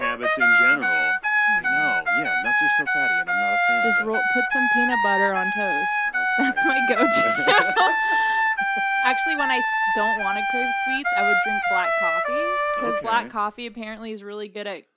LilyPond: \new Staff \with { instrumentName = "trumpet" } { \time 4/4 \tempo 4 = 147 cis''8 dis''8 f''4 fis''4 gis''4 | fis''4 f''8 fis''8 gis''4 fis''4 | f''2 fis''4 gis''4 | ais''4 gis''2 fis''4 |
g''4 e''4 fis''4 a''4~ | a''4 g''2 a''4~ | a''4 g''2 f''4 | g''8 f''8 e''4 d''2 | }